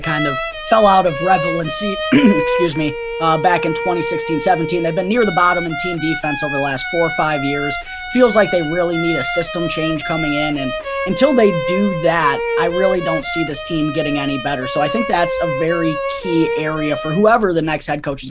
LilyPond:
\new Staff \with { instrumentName = "violin" } { \time 4/4 \tempo 4 = 111 e''4 dis''4 cis''4 dis''4 | b'4 ais'2.~ | ais'4. fis''4 f''8 fis''8 gis''8~ | gis''8 fis''4 f''4 fis''4.~ |
fis''8 f''4 dis''4 f''4 dis''8 | cis''8 c''2 ais'4 c''8 | cis''8 f''8 dis''2 cis''4 | c''4 cis''4 ais'4 dis''4 | }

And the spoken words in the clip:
kind of fell out of relevancy, excuse me, uh, back in 2016 17. They've been near the bottom in team defense over the last four or five years. Feels like they really need a system change coming in. And until they do that, I really don't see this team getting any better. So I think that's a very key area for whoever the next head coach is